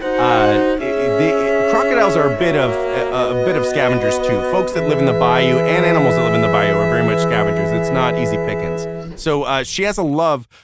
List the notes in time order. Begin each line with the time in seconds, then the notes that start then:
0.00 D#4 F#4 C5 F#5
0.78 C#4 G#4 C#5 E5
2.37 A#3 F#4
3.14 B3 B4 D#5
4.72 E3 G#4 E5